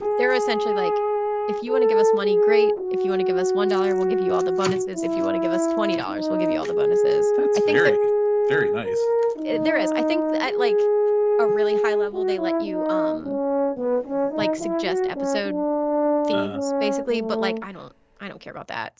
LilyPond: \new Staff \with { instrumentName = "horn" } { \time 4/4 \tempo 4 = 109 gis'2. a'4 | gis'4 fis'2.~ | fis'4 e'2 dis'4 | gis'1 |
ais'4 dis'2 gis'4~ | gis'2 fis'8 e'8 dis'4 | cis'4 b8 cis'8 dis'8 e'8 fis'8 cis'8 | d'2 cis'4 a4 | }